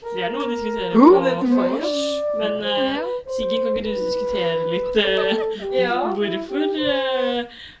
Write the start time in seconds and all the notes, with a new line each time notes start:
0.02 A#4
1.48 C5
1.80 D5
2.63 C5
2.94 B4
3.26 C5
3.83 B4
5.00 A4
5.59 G4
5.89 F4
6.19 E4
6.48 G4
6.77 C5